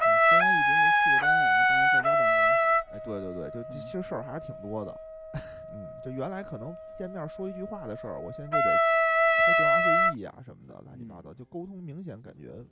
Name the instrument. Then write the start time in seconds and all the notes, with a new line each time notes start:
trumpet
0.00 E5
0.40 G#5
1.22 F#5
2.03 E5
2.84 D#5
8.51 E5